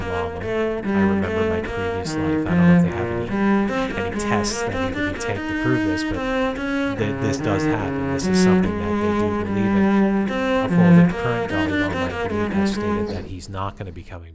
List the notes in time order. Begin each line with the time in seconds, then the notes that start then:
0.00 A#3
0.42 A3
0.83 G3
1.23 A3
1.66 A#3
2.05 D#3
2.48 F3
2.87 A#2
3.29 G3
3.69 C4
3.91 A#3
4.14 G#3
4.51 A#3
4.72 C4
4.93 D4
5.16 A#3
5.35 D#4
6.14 C4
6.56 C#4
6.99 C#3
7.39 D#3
7.81 C#3
8.22 F#3
8.65 G#3
9.45 G3
10.29 C4
10.69 F3
11.10 A#3
11.49 D#4
11.69 D4
11.93 C4
12.10 A#3
12.30 G#3
12.52 G3
12.74 G#3